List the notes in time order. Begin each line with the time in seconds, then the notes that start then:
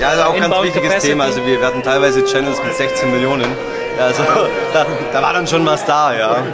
0.01 D5
0.31 C5
1.22 B4
1.82 G4
2.44 C5
3.36 A#4
5.51 F#4